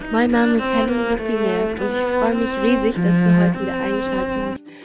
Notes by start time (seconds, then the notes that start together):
0.00 D#4
0.32 D4
0.59 C4
0.88 A#3
1.18 A3
1.77 B3
2.32 C4
2.96 F3
3.53 C4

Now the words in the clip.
Mein Name ist Helen Sophie Merck und ich freue mich riesig, dass du heute wieder eingeschaltet hast